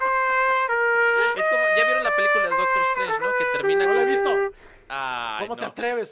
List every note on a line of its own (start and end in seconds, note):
0.00 0.68 C5
0.68 1.36 A#4
1.36 2.03 D#5
2.03 2.48 D5
2.50 2.95 C5
2.95 3.06 B4
3.08 3.19 A4
3.20 3.63 B4
3.63 4.54 G4